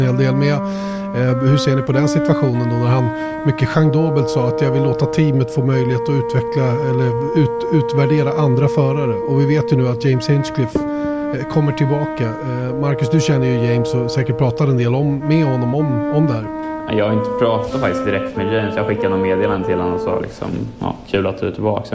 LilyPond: \new Staff \with { instrumentName = "bassoon" } { \time 4/4 \tempo 4 = 95 g2 c'4 d'4 | dis'2 dis2~ | dis4 ais2.~ | ais1 |
dis'4 d'4 dis'2 | dis1 | dis'4 d'4 dis'4 b4 | c'4 a4 ais4 a4 | }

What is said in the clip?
hel del med. Eh, hur ser ni på den situationen då när han mycket schangdobelt sa att jag vill låta teamet få möjlighet att utveckla eller ut, utvärdera andra förare och vi vet ju nu att James Hinchcliffe eh, kommer tillbaka. Eh, Marcus, du känner ju James och säkert pratar en del om, med honom om, om det här. Jag har inte pratat faktiskt direkt med James. Jag skickade något meddelande till honom och sa liksom, ja, kul att du är tillbaka